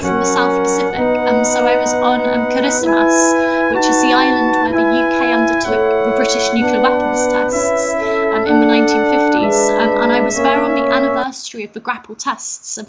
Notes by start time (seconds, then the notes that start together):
0.00 F#3 C#4 A#4 F#5
0.94 B3 D#4 B4
2.81 E4 G#5
3.73 D#4 F#4 A5
4.69 E4 G#5
5.64 A3 C#5 F#5
6.57 B3 D4 B4
7.52 C#4 E4 E5
7.98 A4
8.45 D4 F#5
9.39 G#3 B4 E5
10.32 A#3 C#4 C#5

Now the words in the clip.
from the South Pacific. Um, so I was on um, Christmas, which is the island where the UK undertook the British nuclear weapons tests in the 1950s, and I was there on the anniversary of the Grapple tests of